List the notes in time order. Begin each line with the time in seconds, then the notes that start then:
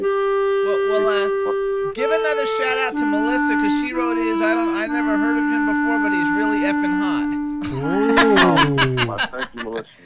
0.00 G4
1.95 A4
2.92 D4
3.90 E4
4.85 D4
7.78 C#4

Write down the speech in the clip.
Okay. Well, well, uh, give another shout out to Melissa because she wrote his. I don't. I never heard of him before, but he's really effing hot. Well, thank you, Melissa.